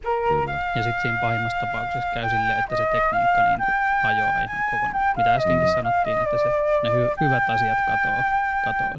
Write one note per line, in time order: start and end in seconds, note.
0.03 0.47 A#4
0.47 2.22 F5
2.22 2.67 G5
2.68 3.12 D#5
3.12 3.57 F5
3.58 4.47 G5
4.47 4.91 G#5
4.92 5.15 G5
5.16 5.37 F5
5.37 5.82 D#5
5.83 6.04 F5
6.04 6.26 D#5
6.26 7.15 D5
7.16 8.95 G5